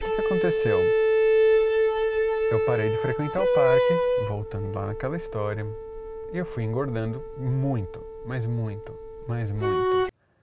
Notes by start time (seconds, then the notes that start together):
0.01 A4
3.39 B4
4.33 A4
9.60 F#4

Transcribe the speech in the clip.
que, que aconteceu? Eu parei de frequentar o parque, voltando lá naquela história, e eu fui engordando muito, mas muito, mas muito.